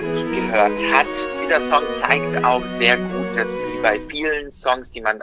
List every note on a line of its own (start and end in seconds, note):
0.00 0.27 E3
0.00 0.53 B3
0.00 0.52 E4
0.00 0.25 G#4
0.25 0.54 F#3
0.25 0.51 A#4
0.52 0.77 G#3
0.52 1.05 G#3
0.52 0.78 D#4
0.52 1.03 B4
0.77 1.02 E4
0.77 1.01 G#4
1.01 1.53 A#3
1.01 1.27 D#4
1.01 2.03 F#4
1.01 1.54 C#5
1.31 1.54 C#4
1.53 2.04 B3
1.53 1.79 B3
1.53 2.06 D#5
1.79 2.04 A#3
2.04 2.56 E3
2.04 3.06 B3
2.04 2.56 G#4
2.04 2.31 C#5
2.33 2.40 D#5
2.40 2.53 E5
2.56 3.56 F#3
2.56 4.09 F#4
2.56 3.07 D#5
3.09 3.59 A#3
3.09 3.34 C#5
3.34 4.10 B4
3.56 4.07 B2
3.56 4.10 D#4